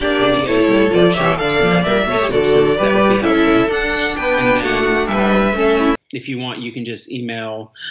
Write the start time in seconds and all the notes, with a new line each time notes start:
0.00 A#3 D4 G4 D5
0.46 A3 E4 A4 C#5
0.67 G3
0.90 F3 F4 D5
1.13 E3 G4 C#5 E5
1.35 D3 A4 D5 F5
1.62 F3
1.83 G3 A#4 E5
2.07 A3 A4 C#5
2.22 G4
2.30 D3 F#4 A4 D5
2.76 G3 G4 B4
3.21 C#4 E4 A4 E5
3.68 D4 F#5
4.15 B3 B4 G5
4.62 A3 F#4 F#5
5.07 G3 B4 E5
5.52 A3 C#4 A4
5.79 E4